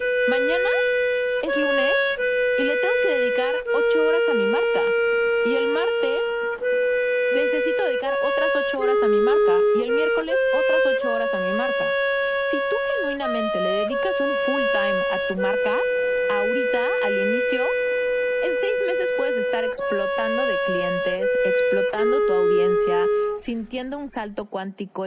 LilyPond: \new Staff \with { instrumentName = "clarinet" } { \time 4/4 \tempo 4 = 82 b'2 cis''4 b'4~ | b'4 ais'2.~ | ais'4 b'2 cis''4 | gis'4. ais'8 c''4 cis''4~ |
cis''2 dis''4 cis''4~ | cis''4 b'2.~ | b'2. cis''4~ | cis''4 b'4 gis'2 | }